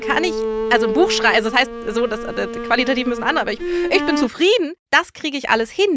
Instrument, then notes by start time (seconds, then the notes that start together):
viola
0.00 A3
1.43 A#3
3.59 F4
3.91 D4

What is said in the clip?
kann ich, also ein Buch schreiben, also das heißt, so, das, das qualitativ ein bisschen anders, aber ich, ich bin zufrieden, das kriege ich alles hin.